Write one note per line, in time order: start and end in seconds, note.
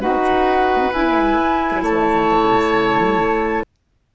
0.00 0.92 D#4
0.00 0.91 F#4
0.00 1.82 B4
0.00 0.91 F#5
0.92 1.82 E4
0.92 3.63 E4
0.92 1.83 G#5
1.82 3.63 A3
1.82 3.63 C#5
1.82 3.63 A5